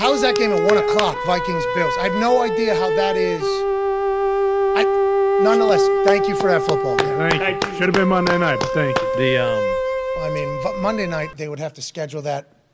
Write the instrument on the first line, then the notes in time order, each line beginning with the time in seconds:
violin
0.00 G#4
1.12 B4
2.26 A4
3.39 G4
7.96 C5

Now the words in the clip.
How's that game at one o'clock? Vikings Bills. I have no idea how that is. I, nonetheless, thank you for that football game. Thank, Thank you. you. Should have been Monday night, but thank you. The um, I mean, v- Monday night they would have to schedule that